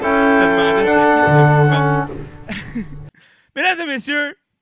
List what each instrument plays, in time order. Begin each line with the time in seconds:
0.00 double bass C#4, trombone E4, violin A4, clarinet G5
0.82 double bass D4, trombone D4, clarinet F#5
1.26 double bass D3
1.67 trombone C#4